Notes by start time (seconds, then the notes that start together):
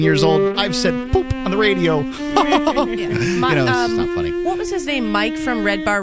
0.01 G3
0.54 B3
1.07 C4
2.17 D4
2.72 F4
4.86 D#4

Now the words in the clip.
years old. I've said poop on the radio. Yeah. My- you know, it's um, just not funny. What was his name? Mike from Red Bar